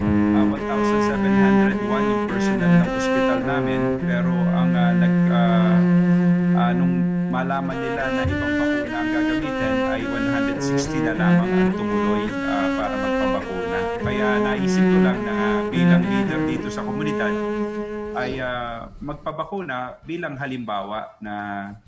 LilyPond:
\new Staff \with { instrumentName = "cello" } { \time 4/4 \tempo 4 = 105 gis,4 gis4 g4 gis4 | g8 f8 c'4 c4 f4~ | f1~ | f4. ais8 c'8 d'4 dis'8~ |
dis'8 c'4 cis'4 cis8 dis8 f8 | fis8 gis4 cis'4 c'4 ais8~ | ais8 gis4 fis4 gis4 f8 | g8 dis8 gis2. | }